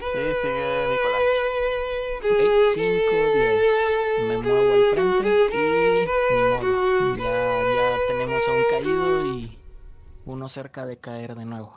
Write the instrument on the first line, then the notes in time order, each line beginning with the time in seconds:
violin
0.00 B4
2.22 G#4
2.77 A4
4.43 G#4
4.97 F#4
5.23 G#4
5.50 A#4
6.06 B4
6.61 F#4
7.18 B4
8.26 A#4
8.84 F#4